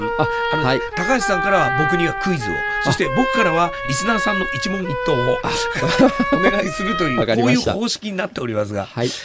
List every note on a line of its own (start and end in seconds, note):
0.00 0.91 A#4
0.91 1.19 G#4
1.19 2.39 G4
2.39 2.99 G#4
3.01 3.61 C5
3.63 4.83 C#5
4.83 5.44 B4
5.44 5.74 A#4
5.77 6.04 B4
6.04 6.64 C#5
6.64 7.25 D#5